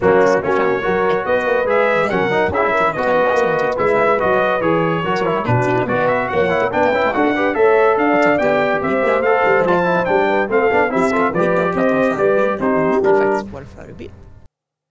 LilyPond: <<
  \new Staff \with { instrumentName = "trumpet" } { \time 4/4 \tempo 4 = 143 fis'4 cis''2 dis''4 | e''4 fis''4 e''4 dis''4~ | dis''4 e''4 dis''4 cis''4~ | cis''4 b'4 d''8 e''8 fis''4 |
g''4 fis''4 e''4 f''4 | g''4 e''4 f''4 a''4 | g''4 f''4 e''4 d''4 | dis''4 d''4 c''4 ais'4 | }
  \new Staff \with { instrumentName = "horn" } { \time 4/4 cis'4 fis'4 ais'4 b'4~ | b'4 ais'4 gis'8 ais'8 b'4~ | b'1 | ais'4 fis'4 b'4 cis''4 |
b'4 a'8 b'8 cis''4 d''4~ | d''4 c''2.~ | c''8 b'8 a'4 g'8 a'8 b'4 | c''4 b'4 g'2 | }
  \new Staff \with { instrumentName = "trombone" } { \time 4/4 ais4 cis'4 fis'2 | gis'4 cis'8 dis'8 e'4 fis'4~ | fis'4 e'4 fis'4 gis'4 | fis'8 e'8 d'4 fis'4. e'8 |
d'8 e'8 fis'8 g'8 a'2 | g'2 a'4 f'8 e'8 | d'4 c'8 d'8 e'8 f'8 g'4~ | g'2 dis'4 d'4 | }
  \new Staff \with { instrumentName = "tuba" } { \time 4/4 fis4 ais4 fis4 b8 ais8 | gis4 fis4 cis'4 b4 | ais4 gis4 fis4 e4 | fis4 b,4 b4 ais4 |
b8 cis'8 d'4 a4 d'4 | b4 c'8 ais8 a8 g8 f4 | g4 a8 b8 c'4 f4 | c'4 g4 c'4 g4 | }
>>